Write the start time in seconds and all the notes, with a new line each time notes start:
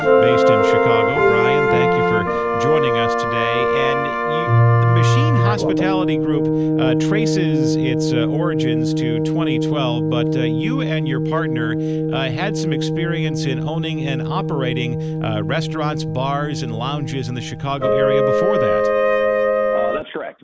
0.00 A3 C4 C5 F5
0.57 A#4
1.13 G3 F4 A4
1.69 F3
2.25 A#3 A#4 D5
4.46 A#2
5.56 D#3 D#4 G5
17.79 G#3 C5 D#5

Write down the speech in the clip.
based in Chicago. Brian, Brian. Thank you for joining us today. And you, the Machine You're Hospitality Group uh, traces its uh, origins to 2012, but uh, you and your partner uh, had some experience in owning and operating uh, restaurants, bars, and lounges in the Chicago area before that. Uh, that's correct.